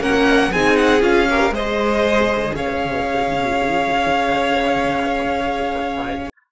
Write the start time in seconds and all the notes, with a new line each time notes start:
0.00 A#3 C#4 A#4 F#5
0.51 C4 D#4 G#4 G#5
0.76 F#5
1.00 C#4 F4 F5
1.28 G4 A#4
1.50 G#3 G#4 C5 D#5
2.54 C#4 C#5 F5